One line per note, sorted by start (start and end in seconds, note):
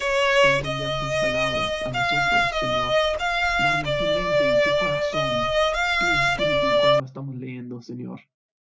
0.00 0.61 C#5
0.64 1.91 D#5
1.93 2.52 F5
2.52 3.16 D#5
3.19 3.83 F5
3.85 5.12 D5
5.12 5.73 D#5
5.73 6.37 F5
6.38 7.00 D5